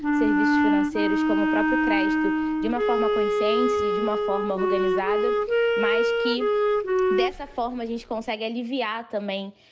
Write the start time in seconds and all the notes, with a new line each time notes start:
0.00 D4
0.91 D#4
2.74 G#4
4.55 F#4
5.01 G#4
5.47 A#4
6.37 G#4
6.83 F#4